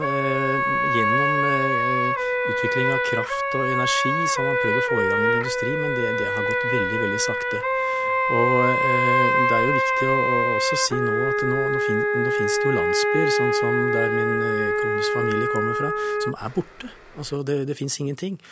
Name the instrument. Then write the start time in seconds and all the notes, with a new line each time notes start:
trumpet
0.00 C#5
2.16 B4
3.28 C#5
4.35 B4
4.88 A#4
5.43 B4
7.62 C5
10.90 G#4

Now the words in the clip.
Eh, gjennom eh, utvikling av kraft og energi så har man prøvd å få i gang en industri, men det, det har gått veldig veldig sakte. Og eh, Det er jo viktig å, også si nå at nå, nå, fin, nå finnes det jo landsbyer, sånn som der min eh, kones familie kommer fra, som er borte. Altså, Det, det fins ingenting.